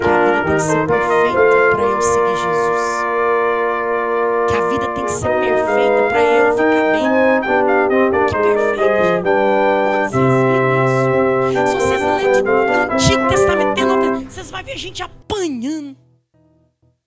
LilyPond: <<
  \new Staff \with { instrumentName = "trumpet" } { \time 4/4 \tempo 4 = 135 ais'4. c''8 d''8 dis''8 f''4 | d''1~ | d''2.~ d''8. dis''16~ | dis''8. f''2 g''4 gis''16~ |
gis''8. g''8 f''8 dis''8 d''8 c''8 d''8 dis''16~ | dis''8. g''2 e''4~ e''16~ | e''2 g''2 | f''4 e''4 d''4 c''4 | }
  \new Staff \with { instrumentName = "horn" } { \time 4/4 f'4 g'8 a'8 ais'4 c''4 | ais'1~ | ais'2.~ ais'16 gis'8 fis'16~ | fis'8. b'4 ais'2 c''16~ |
c''8. g'2 gis'8 ais'8 c''16~ | c''8. b'2 g'4~ g'16~ | g'1~ | g'4. c''4 b'8 g'4 | }
  \new Staff \with { instrumentName = "trombone" } { \time 4/4 d'4 dis'4 f'2~ | f'1~ | f'2.~ f'8. dis'16~ | dis'4.~ dis'16 d'4 dis'4~ dis'16~ |
dis'8. d'4 c'8 d'8 dis'4 gis'16~ | gis'8. d'2 c'4~ c'16~ | c'2 d'8 c'8 d'8 b8 | c'8 d'8 e'8. f'16 g'8 d'8 e'4 | }
  \new Staff \with { instrumentName = "tuba" } { \time 4/4 ais4 dis4 ais4 a4 | ais1~ | ais2.~ ais8. b16~ | b16 ais8 gis4 ais4 dis'4 c'16~ |
c'8. b4 c'8 ais8 gis4 g16~ | g16 f8 g2 c4~ c16~ | c4 c'4 b8 ais8 b8 g8 | a8 b8 c'4 g4 c'4 | }
>>